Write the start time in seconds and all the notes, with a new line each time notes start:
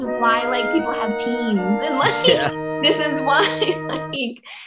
0.00 B3 D#4 F#4 D#5
0.40 G#4 F5
0.78 A#3 A#4 F#5
1.53 D4 F5
2.28 D#3 D#4 D#5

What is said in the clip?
is why like people have teams and like yeah this is why like